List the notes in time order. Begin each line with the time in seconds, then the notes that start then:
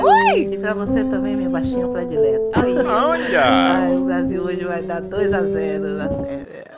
0.00 G3
0.86 C4
1.71 B3
2.13 A3
2.59 B3
3.44 C4
4.29 F#3
5.15 G3
6.01 C#4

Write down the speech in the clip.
Oi! E pra você também, meu baixinho predileto. Aí, ó. Ai, Olha! o Brasil hoje vai dar 2 a 0 na Sérvia.